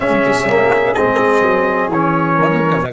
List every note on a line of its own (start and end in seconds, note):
0.00 0.47 C#4
0.00 0.95 C#4
0.00 2.36 G#4
0.00 0.94 E5
0.47 0.95 A#3
0.94 1.41 G#3
0.94 1.91 C4
0.94 1.89 D#5
1.41 1.88 F#3
1.88 2.83 E3
1.88 2.86 C#4
1.88 2.86 C#5
2.36 2.84 A#4